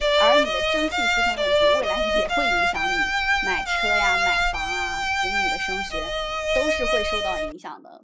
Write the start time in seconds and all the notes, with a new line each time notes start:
0.00 D5
0.44 D#5
0.91 F5
1.36 D5
1.82 D#5
2.29 F5
2.74 G5
3.65 F5
4.53 G5
5.90 D#5